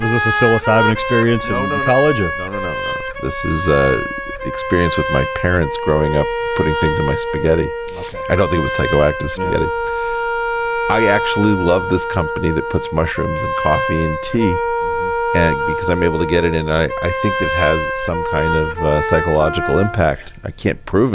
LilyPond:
\new Staff \with { instrumentName = "oboe" } { \time 4/4 \tempo 4 = 96 gis'4 ais'8 c''8 cis''2 | c''4 cis''2 c''4~ | c''4 ais'2.~ | ais'4 c''2 ais'4~ |
ais'1~ | ais'4 c''2 ais'4~ | ais'2. c''4~ | c''4 ais'4 a'4 f'4 | }